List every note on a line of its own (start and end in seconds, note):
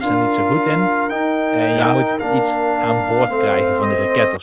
0.00 1.10 D4
0.00 1.10 F4
0.00 3.27 A#4
0.00 1.09 F5
1.09 2.19 D#4
1.09 2.18 G5
2.19 3.29 A#3
2.19 3.29 D4
2.19 3.82 F5
3.27 4.37 A3
3.27 4.37 C4
3.27 4.37 C5
3.82 4.37 D#5